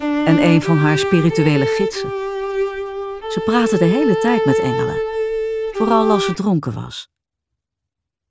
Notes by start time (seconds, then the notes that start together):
0.00 D4
0.63 G4
1.29 A4
1.93 G4
3.21 A4
5.73 G4